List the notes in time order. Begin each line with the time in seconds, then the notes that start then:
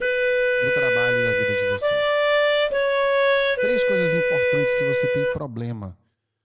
0.00 B4
1.81 D5
2.71 C#5
3.57 B4